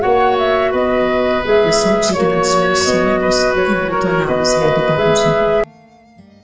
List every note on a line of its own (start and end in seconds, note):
0.00 0.73 A#3
0.00 1.41 F#4
0.00 0.71 C#5
0.00 0.36 F#5
0.38 0.73 E5
0.71 1.44 B3
0.71 2.12 B4
0.71 1.44 D#5
1.44 2.16 G#3
1.44 2.15 G#4
1.44 2.12 E5
2.12 2.85 A#3
2.12 4.96 F#4
2.12 2.83 C#5
2.12 3.20 C#5
2.84 3.54 B3
2.84 3.54 D#5
3.21 3.91 B4
3.54 4.25 F#3
3.54 4.26 C#5
3.91 4.26 A#4
4.26 4.60 B3
4.26 5.64 B4
4.26 4.97 D#5
4.60 4.95 A#3
4.96 5.64 G#3
4.96 5.64 G#4
4.96 5.64 E5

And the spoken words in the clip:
Eu sou digna dos meus sonhos e vou torná-los realidade.